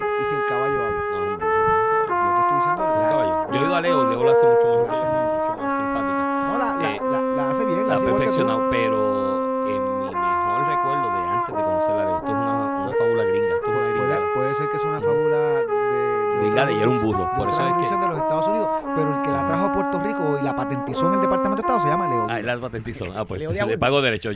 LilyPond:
\new Staff \with { instrumentName = "trombone" } { \time 4/4 \tempo 4 = 86 gis'2 a'4 f'4 | dis'4 cis'8 c'8 ais4 dis'4 | cis'2 c'2~ | c'2~ c'8 f'4.~ |
f'8 dis'4 cis'4 ais'4 gis'8~ | gis'4. ais'4 gis'4.~ | gis'8 fis'8 f'4 dis'4 cis'4~ | cis'2 c'4 f'4 | }